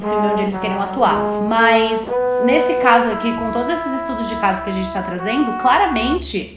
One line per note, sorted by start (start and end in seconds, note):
0.01 0.51 G#3
0.51 1.03 F#3
1.03 1.55 G#3
1.55 2.06 A3
2.08 3.10 B3
3.10 5.17 E4
5.18 6.18 F#4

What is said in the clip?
filme onde eles queiram atuar, mas nesse caso aqui, com todos esses estudos de caso que a gente está trazendo, claramente